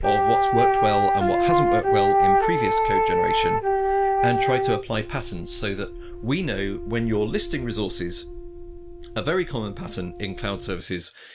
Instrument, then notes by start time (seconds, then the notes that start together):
flute
0.02 G4
1.20 F4
1.83 G4
2.41 A4
3.61 G4
4.81 F4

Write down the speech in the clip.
of what's worked well and what hasn't worked well in previous code generation and try to apply patterns so that we know when you're listing resources a very common pattern in cloud services